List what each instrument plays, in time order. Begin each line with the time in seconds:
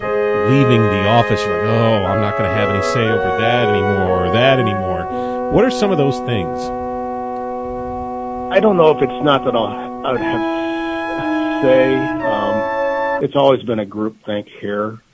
0.00 tuba G#3, trombone G#4, horn C5, trumpet D#5
2.03 tuba C#4, horn C#5, trumpet E5
2.54 tuba B3
3.04 tuba A#3, trombone F#4, trumpet F#5
3.54 tuba G#3, horn B4
4.04 tuba A#3, horn C#5, trumpet C#5
4.57 tuba F#3
4.81 trumpet D#5
5.06 tuba B3, horn B4
10.14 tuba E4, trombone E4, trumpet G#5
11.18 tuba D#4
12.18 tuba C#4, horn C#5, trumpet A5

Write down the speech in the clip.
leaving the office. You're like, oh, I'm not going to have any say over that anymore or that anymore. What are some of those things? I don't know if it's not that I'll, I would have say. Um, it's always been a group think here,